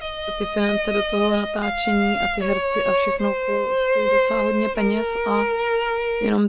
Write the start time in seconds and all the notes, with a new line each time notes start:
0.00 D#5
1.62 F5
2.40 C#5
3.19 C5
4.74 A#4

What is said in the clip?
ty finance do toho natáčení a ty herci a všechno okolo stojí docela hodně peněz a jenom